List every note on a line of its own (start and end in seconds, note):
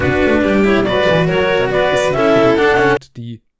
0.00 0.21 B3
0.00 0.64 D4
0.00 0.40 F#4
0.00 0.61 B4
0.25 0.43 A3
0.43 0.86 G3
0.43 0.85 G4
0.64 0.85 E4
0.64 0.84 C#5
0.84 1.07 F#3
0.84 2.15 F#4
0.84 1.26 B4
0.84 1.27 D5
1.08 1.28 E3
1.26 1.69 F#3
1.26 1.69 A#4
1.26 1.70 C#5
1.69 2.12 B3
1.69 2.16 B4
1.69 2.12 D5
2.12 2.56 C#4
2.12 2.58 E4
2.12 2.97 A4
2.12 2.55 E5
2.55 2.77 D4
2.55 2.97 D4
2.55 2.97 F#5
2.77 2.97 C#4